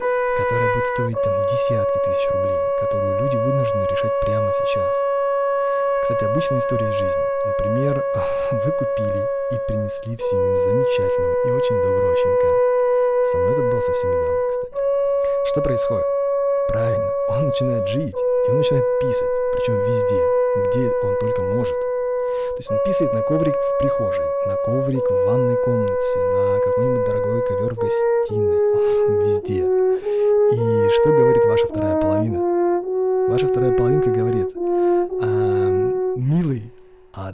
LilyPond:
\new Staff \with { instrumentName = "horn" } { \time 4/4 \tempo 4 = 53 b'4 cis''2.~ | cis''1~ | cis''4 b'2.~ | b'4 cis''2. |
b'1 | cis''2 b'2~ | b'8 ais'8 gis'4 fis'8 gis'8 ais'4 | dis'8 f'8 fis'4. f'8 fis'4 | }